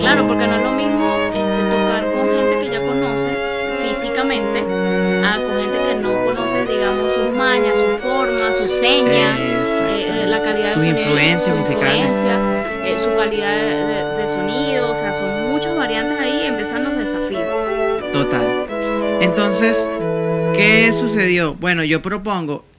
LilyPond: <<
  \new Staff \with { instrumentName = "violin" } { \time 4/4 \tempo 4 = 90 c''4. cis''8 dis''4 c''4 | f''2. fis''4 | dis''4 b'8 cis''8 dis''4 f''4 | fis''4 d''4 e''4 fis''4~ |
fis''2 e''2 | fis''1~ | fis''2 e''4 d''4 | e''8 d''8 cis''4 b'2 | }
  \new Staff \with { instrumentName = "horn" } { \time 4/4 gis'2 ais'4 gis'4~ | gis'2 ais'2 | fis'2 b'2 | cis''4 b'4 a'2~ |
a'4 b'2 a'4~ | a'1~ | a'4. b'8 cis''8 a'8 d'4 | b'4. a'4. gis'4 | }
  \new Staff \with { instrumentName = "horn" } { \time 4/4 dis'1 | cis'1 | b8 cis'8 dis'8 e'8 fis'4 gis'4 | fis'2 e'4 d'4~ |
d'2. cis'4 | d'1~ | d'2 e'16 a'16 g'8 fis'4 | e'1 | }
  \new Staff \with { instrumentName = "cello" } { \time 4/4 gis,4 gis4 g4 gis4 | cis4 cis'8 c'8 ais8 gis8 fis4 | b4 b,4 b8 ais8 gis4 | ais4 b4 cis'4 d'4~ |
d'8 cis'8 b8 a8 g4 a4 | d1 | d'2 a4 b4 | gis4 a4 e2 | }
>>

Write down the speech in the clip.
Claro, porque no es lo mismo este, tocar con gente que ya conoces físicamente a con gente que no conoce, digamos, sus mañas, su forma, sus señas, eh, eh, la calidad de sonido, influencia su influencia, su calidad de, sonido, o sea, son muchas variantes ahí, empiezan los desafíos. Total. Entonces, ¿qué sucedió? Bueno, yo propongo,